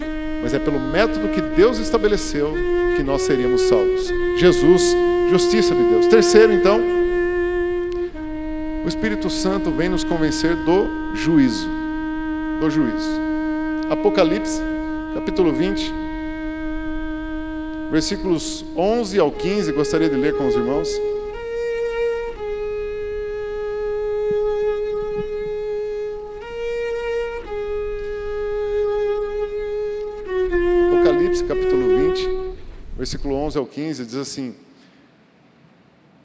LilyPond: \new Staff \with { instrumentName = "viola" } { \time 4/4 \tempo 4 = 59 dis'2~ dis'8 f'8 fis'4 | f'1 | dis'1~ | dis'1~ |
dis'2. gis'4~ | gis'4 ais'4 gis'2~ | gis'2 ais'4 gis'4~ | gis'4.~ gis'16 fis'16 f'4 fis'4 | }